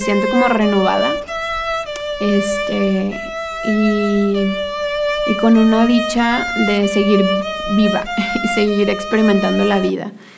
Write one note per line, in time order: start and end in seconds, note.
0.00 0.60 C5
0.60 1.22 D5
1.27 1.85 E5
1.85 3.09 D5
3.11 4.34 E5
4.34 5.54 D5
5.54 6.16 D#5
6.17 6.79 F5
6.82 7.42 D5
7.42 8.04 D#5
8.05 8.66 F5
8.66 9.90 D#5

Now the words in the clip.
siento como renovada. Este, y, y con una dicha de seguir viva y seguir experimentando la vida.